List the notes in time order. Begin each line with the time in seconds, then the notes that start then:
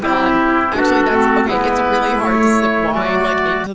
0.00 C4 E4 G4
0.72 B3 D4 F#4 A4
1.10 A3 C4
1.47 G#3 B3 E4 B4
2.20 A3 C#5
2.94 F#3 F#4 D5